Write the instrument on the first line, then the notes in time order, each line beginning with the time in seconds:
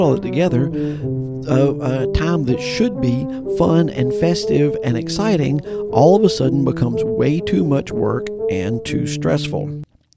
tuba
0.00 G3
0.21 F#3
0.47 E3
0.71 D3
1.01 C3
1.48 D3
1.96 G3
2.48 B3
2.94 C4
3.44 G3
3.94 G#3
4.41 A3
4.89 E3
5.40 F#3
5.64 G#3
5.90 A3
6.42 E3
6.91 A3
7.37 G#3
7.62 F#3
7.89 G#3
8.38 A3
8.86 D3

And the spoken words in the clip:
all it together, a, a, time that should be fun and festive and exciting all of a sudden becomes way too much work and too stressful.